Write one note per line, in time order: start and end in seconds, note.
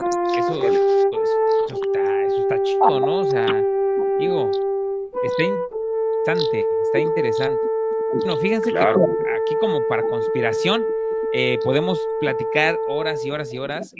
0.00 0.57 F4
0.58 1.13 G4
1.13 1.70 A4
1.72 5.12 G4
5.12 5.70 B4
5.71 13.71 A4